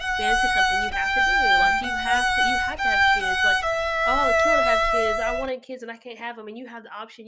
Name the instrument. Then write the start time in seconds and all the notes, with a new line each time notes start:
violin
0.00 F#5
0.91 G5
1.83 F#5
2.78 G5
3.20 F#5
3.62 E5